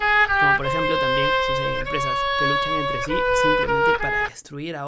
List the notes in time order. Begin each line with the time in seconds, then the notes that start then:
0.00 G#4
0.28 G4
0.62 C5
1.85 C#5
3.08 B4
3.67 A#4
3.99 G#4